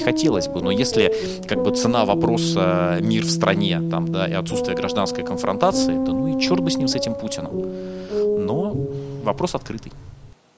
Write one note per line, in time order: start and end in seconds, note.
0.00 0.30 D#4
0.30 0.60 C#4
0.61 0.91 B3
0.91 1.20 A3
1.20 1.50 F#3
1.53 2.09 B3
2.09 4.49 E3
4.50 5.70 B3
5.71 6.90 C4
6.90 7.50 C#4
7.51 8.09 F#3
8.09 8.69 G#3
8.73 9.33 C#3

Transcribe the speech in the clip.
хотелось бы, но если как бы цена вопроса мир в стране там, да, и отсутствие гражданской конфронтации, да ну и черт бы с ним, с этим Путиным. Но вопрос открытый.